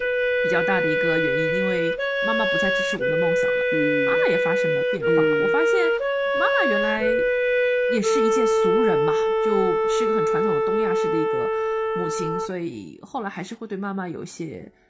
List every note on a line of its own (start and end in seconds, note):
0.00 1.97 B4
1.97 2.97 C#5
2.99 4.99 B4
5.00 6.00 A#4
6.00 7.00 C#5
7.00 8.00 B4
8.00 12.49 A4